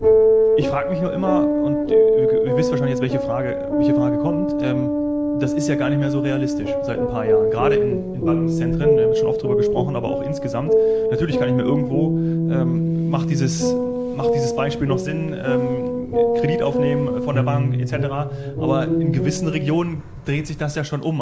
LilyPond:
\new Staff \with { instrumentName = "tuba" } { \time 4/4 \tempo 4 = 97 a4 cis'4 d'4 a4 | b4 cis'4 d'2~ | d'2~ d'8. cis'8 b8 a16~ | a16 gis8 fis8 e4 a4 gis8 fis16~ |
fis16 cis'4 a4 b4 e8.~ | e2 b4 ais4 | fis4 b4 ais4 b4 | b,4 cis4 dis8 e8 fis4 | }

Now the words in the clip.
Ich frage mich nur immer, und ihr, ihr, wisst wahrscheinlich jetzt, welche Frage, welche Frage kommt, ähm, das ist ja gar nicht mehr so realistisch seit ein paar Jahren. Gerade in, in Ballungszentren, wir haben schon oft drüber gesprochen, aber auch insgesamt. Natürlich kann ich mir irgendwo, ähm, macht, dieses, macht dieses Beispiel noch Sinn, ähm, Kredit aufnehmen von der Bank etc. Aber in gewissen Regionen dreht sich das ja schon um.